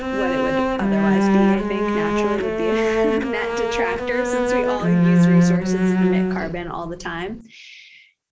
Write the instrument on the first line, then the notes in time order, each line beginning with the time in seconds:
cello
0.00 C4
0.79 G3
1.58 G#3
2.41 A3
3.22 A#3
3.98 B3
4.81 F3
5.60 F#3